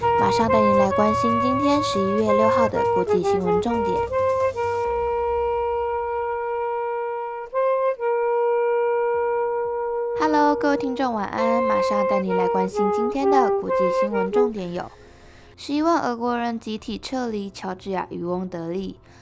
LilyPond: \new Staff \with { instrumentName = "saxophone" } { \time 4/4 \tempo 4 = 132 ais'4 c''4 cis''2~ | cis''4 c''4 ais'8. gis'16 g'8 gis'8 | ais'4 c''4 ais'2~ | ais'1~ |
ais'8 c''4 ais'2~ ais'8~ | ais'1~ | ais'4 c''2 ais'4 | gis'4 g'4 c''4 ais'8 gis'8 | }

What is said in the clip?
马上带您来关心今天十一月六号的国际新闻重点。Hello，各位听众，晚安！马上带你来关心今天的国际新闻重点有：十一万俄国人集体撤离乔治亚渔翁得利，